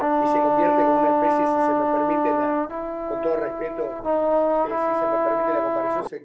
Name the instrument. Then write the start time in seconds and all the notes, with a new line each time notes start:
trombone
0.00 D4
2.69 E4
4.04 D#4
4.69 E4